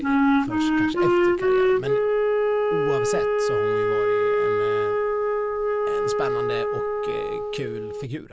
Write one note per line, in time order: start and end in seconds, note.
0.00 0.45 C#4
0.47 0.92 D#4
0.93 1.38 F4
1.38 1.79 F#4
1.79 8.06 G#4